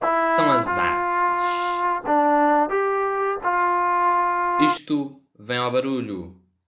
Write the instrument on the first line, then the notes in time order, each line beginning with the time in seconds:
trombone
0.02 E4
0.66 F4
2.06 D4
2.69 G4
3.43 F4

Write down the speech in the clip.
são as artes. Isto vem ao barulho